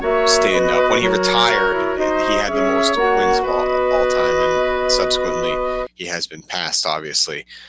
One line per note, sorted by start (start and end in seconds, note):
0.00 0.50 A#3
0.00 2.44 F#4
0.00 0.49 C#5
0.00 0.50 E5
0.50 1.00 B3
0.50 1.01 B4
0.50 0.99 D#5
1.00 1.47 F#3
1.00 1.99 A#4
1.00 1.97 C#5
1.47 1.71 F#4
1.71 1.96 E4
1.97 2.46 D#4
1.97 2.45 C5
1.97 2.46 D#5
2.45 2.94 C#4
2.45 2.97 G#4
2.45 3.41 C#5
2.45 2.95 E5
2.94 3.43 A#3
2.94 5.87 F#4
2.94 3.45 F#5
3.41 5.87 B3
3.41 5.85 B4
3.41 5.87 D#5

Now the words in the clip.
stand up. When he retired, it, he had the most wins of all, all time, and subsequently, he has been passed, obviously.